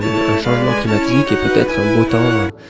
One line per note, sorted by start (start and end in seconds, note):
0.00 0.44 A3
0.00 0.43 E4
0.00 0.41 C#5
0.00 0.42 A5
0.42 0.85 G#3
0.42 0.84 B4
0.42 0.85 D5
0.42 0.63 F5
0.67 0.87 G#5
0.85 1.25 C#4
0.85 1.26 E4
0.85 1.47 C#5
0.85 1.07 A5
1.08 1.26 G#5
1.25 1.66 D#4
1.25 1.67 F#4
1.25 1.67 F#5
1.47 2.08 B4
1.67 2.07 E4
1.67 2.50 E4
1.67 2.08 G#5
2.07 2.49 A#3
2.07 2.49 C#5
2.07 2.50 F#5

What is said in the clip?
un changement climatique et peut-être un beau temps,